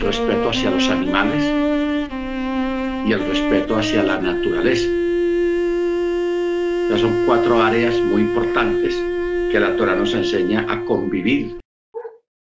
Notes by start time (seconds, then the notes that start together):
0.01 A#3
0.53 C4
1.04 D4
2.09 C4
3.18 D4
3.67 D#4
4.21 F4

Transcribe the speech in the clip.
respeto hacia los animales y el respeto hacia la naturaleza. Esas son cuatro áreas muy importantes que la Torah nos enseña a convivir